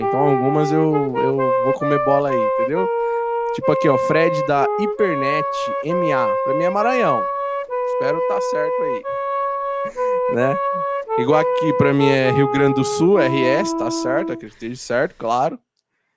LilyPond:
\new Staff \with { instrumentName = "saxophone" } { \time 4/4 \tempo 4 = 133 g'2 gis'8 ais'8 c''4 | d''4 c''4 ais'2 | c''2 gis'4 cis''4~ | cis''4 c''2 cis''4~ |
cis''4 b'2. | cis''2 b'4 cis''4~ | cis''8 a'8 b'4. a'8 gis'4~ | gis'4 e'2. | }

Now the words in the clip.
Então, algumas eu, eu vou comer bola aí, entendeu? Tipo aqui, ó. Fred da Hipernet MA. Pra mim é Maranhão. Espero tá certo aí. né? Igual aqui, pra mim é Rio Grande do Sul, RS, tá certo, acredito que esteja certo, claro.